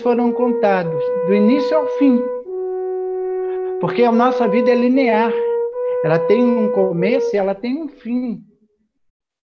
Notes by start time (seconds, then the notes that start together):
0.00 A#4
0.81 B4
2.45 F#4
4.08 B4
4.93 A#4
5.72 B4
6.97 A#4